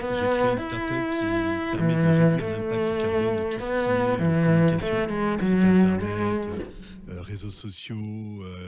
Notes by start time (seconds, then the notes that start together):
0.00 B3
0.57 E4
1.78 E3
2.40 A3
3.59 B3
4.18 E3
4.81 A3
5.08 G#3
5.40 F#3
5.99 G#3